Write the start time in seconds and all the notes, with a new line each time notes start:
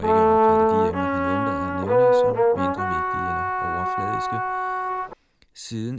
0.01 A3
0.93 C#4
1.87 B3
2.34 A#3
2.55 C#4
2.77 F#4